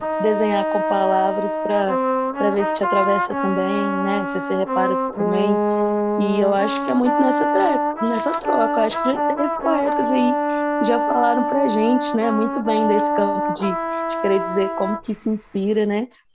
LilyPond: \new Staff \with { instrumentName = "trombone" } { \time 4/4 \tempo 4 = 128 dis'1 | c'4 cis'8 dis'8 f'4 cis'4~ | cis'2 c'4 gis4~ | gis2 cis'4 d'4~ |
d'4 e'4 d'4 e'8 d'8 | e'8 cis'8 d'2.~ | d'2 cis'4 d'4~ | d'4 e'2. | }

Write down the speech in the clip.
desenhar com palavras para ver se te atravessa também, né? Se você repara também. E eu acho que é muito nessa, treca, nessa troca. Eu acho que já teve poetas aí que já falaram para gente, né, muito bem desse campo de, de querer dizer como que se inspira, né?